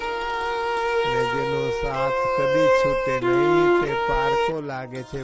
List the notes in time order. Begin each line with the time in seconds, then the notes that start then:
0.00 A#4
1.94 C5
3.21 F4
3.87 A#4